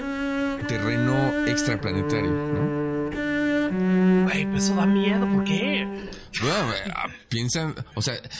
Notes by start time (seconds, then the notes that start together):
0.00 C#4
0.60 D4
1.79 D3
3.15 D4
3.70 F#3
4.29 G3